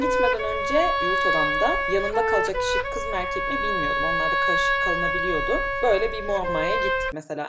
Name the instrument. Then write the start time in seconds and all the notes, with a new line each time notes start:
oboe
0.00 B4
0.38 C#5
2.13 A4
2.54 B4
2.83 C#5
6.43 C5